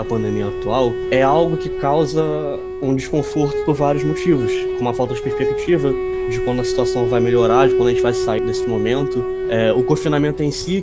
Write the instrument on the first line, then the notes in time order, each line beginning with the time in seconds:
viola
0.01 F#4
3.15 G#4
3.78 F#4
5.05 G#4
5.66 F#4